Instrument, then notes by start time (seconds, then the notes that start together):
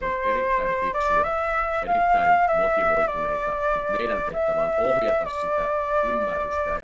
flute
0.01 C5
0.93 D5
1.23 E5
1.86 F5
2.47 E5
3.07 D5
4.32 E5
5.24 D5